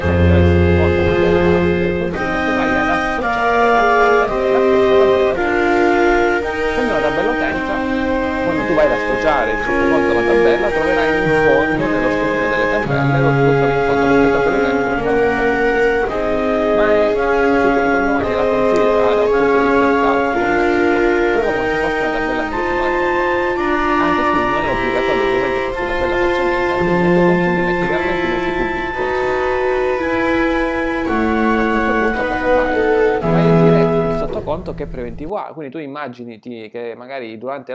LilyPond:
<<
  \new Staff \with { instrumentName = "clarinet" } { \time 4/4 \tempo 4 = 56 c''2 g''4 f''4 | dis''4 f''4 g''2 | gis''2 g''4 gis''4 | f''2 fis''4 dis''4 |
f''4 dis''4 f''2 | g''4 a''4 ais''2 | a''1 | gis''4 fis''2 e''4 | }
  \new Staff \with { instrumentName = "viola" } { \time 4/4 gis'2 dis''4 d''4 | c''4 ais'2 c''4~ | c''4 ais'2 c''4 | gis'2 ais'4 gis'4~ |
gis'4 c''4 cis''4 ais'4~ | ais'4 c''4 d''4 c''4~ | c''2. b'4~ | b'4 cis''4 b'8 a'8 gis'4 | }
  \new Staff \with { instrumentName = "viola" } { \time 4/4 f'2 dis'4 ais'8 gis'8 | g'4 f'4 dis'2~ | dis'4 f'4 dis'2 | cis'2. dis'4 |
cis'4 gis'2 f'4 | dis'4 f'2 g'4 | f'2. fis'4 | e'2 dis'4 b4 | }
  \new Staff \with { instrumentName = "double bass" } { \time 4/4 f,4 f4 c'4 ais4 | c'4 d'4 dis'4 c'4 | gis4 cis'8 ais8 dis'8 dis8 gis4 | cis4 cis'8 c'8 ais4 c'4 |
cis'4 c'4 cis'4 d'4 | dis'2 d'4 e'4 | f'4 f4 e'4 dis'4 | e'4 a4 b4 e4 | }
>>